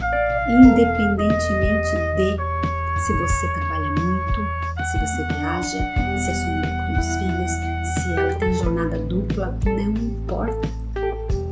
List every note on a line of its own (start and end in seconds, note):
0.00 1.17 F5
1.17 2.37 D#5
2.37 4.76 C#5
4.76 8.36 F#5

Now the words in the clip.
Independentemente de se você trabalha muito, se você viaja, se a sua mulher com os filhos, se ela tem jornada dupla, não importa.